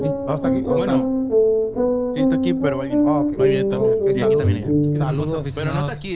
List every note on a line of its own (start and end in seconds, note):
0.00 0.41 C#4
0.41 0.63 C4
0.67 0.87 B3
0.87 1.29 C4
1.29 1.72 A3
1.76 2.17 B3
2.17 2.60 C4
2.60 2.90 C#4
2.90 3.33 D4
3.37 3.78 G3
3.78 3.99 A3
3.99 4.21 G3
4.21 4.41 A3
4.41 4.62 G2
4.65 5.08 D3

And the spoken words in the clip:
aquí. Ah, está aquí. Oh, bueno, sí está aquí, pero va bien. está- ah, ok. Va bien también. Ok, y aquí saludos. también ella. Saludos. Pero no está aquí,